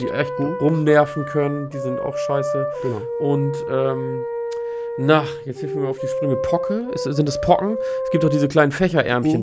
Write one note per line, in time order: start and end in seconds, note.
0.00 0.85 B4
0.85 1.70 D5
1.71 2.11 C#5
2.11 2.73 D5
2.73 2.94 B4
2.97 5.52 A#4
5.54 5.96 G4
5.96 6.81 C5
6.83 7.11 B4
7.11 7.22 C#5
7.26 7.66 D5
7.66 8.51 C5